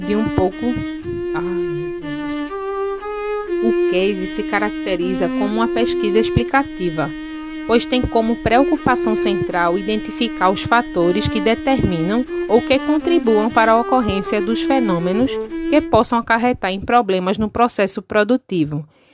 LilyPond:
\new Staff \with { instrumentName = "viola" } { \time 4/4 \tempo 4 = 120 d'4 dis'4 f'2 | d'4 g'4 gis'4 f'4 | dis'2 c'4 f'4~ | f'4 dis'2.~ |
dis'4 f'8 dis'16 f'4~ f'16 dis'4~ | dis'2 d'4 dis'4~ | dis'8 f'8 dis'8 d'8 c'8 d'8 dis'8 g'8 | gis'8 g'16 f'16 e'4 fis'8 a8 e'4 | }